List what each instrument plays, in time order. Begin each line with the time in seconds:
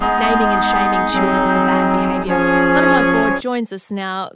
0.00 bassoon G#3, clarinet B3, oboe D#4, flute G#4
1.11 bassoon F#3, clarinet C4
2.25 bassoon F3, clarinet C#4, oboe G#4, flute C#5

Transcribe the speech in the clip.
naming and shaming children for bad behaviour? Clementine Ford joins us now.